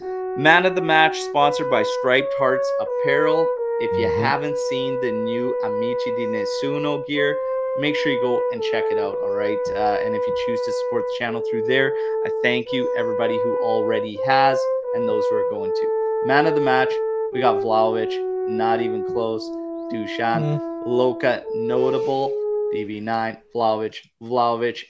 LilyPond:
\new Staff \with { instrumentName = "horn" } { \time 4/4 \tempo 4 = 84 fis'2 b'4 cis''4 | b'4 ais'4 b'2~ | b'2 c''4 b'4 | a'8. b'2. a'16~ |
a'4.~ a'16 b'2 c''16~ | c''8. b'4 a'2~ a'16~ | a'16 g'8 fis'2~ fis'16 e'4~ | e'2 a'4 gis'4 | }